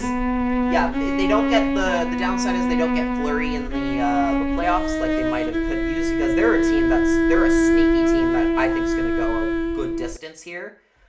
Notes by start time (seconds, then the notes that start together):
0.00 B3
0.92 C#4
1.85 B3
3.71 C#4
4.62 D#4
5.51 E4